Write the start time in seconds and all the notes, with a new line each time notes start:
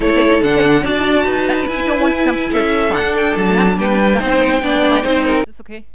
0.00 A3 E4 A4 C#5
0.42 D3 D4 F#5
0.83 D4 F#4 D5 A5
1.24 D#4 B4
1.67 E4 G#5
2.50 C#4 A4 E5
2.91 D4 F#5
3.16 G5
3.36 F#3 A5
3.77 G3 B4 G5
4.19 C4 D#4 C5
4.62 B3 D4 D5
5.02 C4 D#4 C5
5.24 A#4